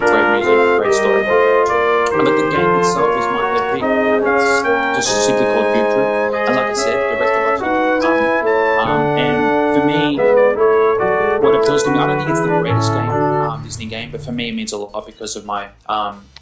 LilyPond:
<<
  \new Staff \with { instrumentName = "trumpet" } { \time 4/4 \tempo 4 = 142 ais'4 f''4 dis''2 | d''4 c''2 cis''4~ | cis''4 dis''4 f''4 g''4 | gis''2. dis''4 |
e''2 fis''4 gis''4 | a''4 fis''2. | e''8 d''8 cis''4 d''4 cis''8 b'8~ | b'2 a'2 | }
  \new Staff \with { instrumentName = "horn" } { \time 4/4 f'2 ais'4 c''4 | ais'2 a'4 ais'4~ | ais'4 gis'2 ais'4 | c''1 |
cis''2 b'2 | cis''4 a'2. | b'4 a'2.~ | a'4 gis'4 e'4 fis'4 | }
  \new Staff \with { instrumentName = "trombone" } { \time 4/4 d'4 c'4 g'4 f'4~ | f'4 g'4 f'2 | fis'4 dis'4 cis'2 | dis'2. gis'4~ |
gis'4 a'4 fis'4 e'4~ | e'4 d'2. | b4 e'4 fis'4 e'4 | fis'4 e'8 d'8 cis'4 d'4 | }
  \new Staff \with { instrumentName = "tuba" } { \time 4/4 ais4 a4 g4 a4 | ais4 dis4 f4 ais4~ | ais4 c'4 cis'4 ais4 | gis1 |
cis'2 dis'4 e'4 | a4 d4 d'2 | gis4 a4 fis8 gis8 a4 | d4 e4 a,4 d4 | }
>>